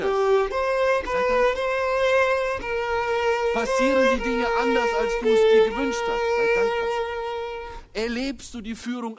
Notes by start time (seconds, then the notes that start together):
0.00 G4
0.51 C5
1.05 B4
1.55 C5
2.61 A#4
3.65 C5
4.18 A#4
5.23 A4
5.70 A#4